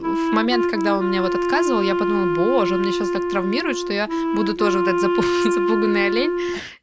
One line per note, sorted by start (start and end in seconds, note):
0.00 0.48 E4
0.48 0.72 F4
0.72 0.97 E4
0.97 4.02 F4
4.06 4.56 E4
4.56 6.59 F4